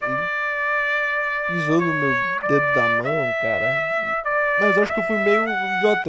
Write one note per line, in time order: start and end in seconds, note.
0.01 1.79 D5
1.79 2.39 C#5
2.42 3.02 D5
3.04 4.24 E5
4.24 4.85 D5
4.88 5.46 E5
5.46 6.04 F#5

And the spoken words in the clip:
Ele pisou no meu dedo da mão, cara. Mas eu acho que eu fui meio idiota.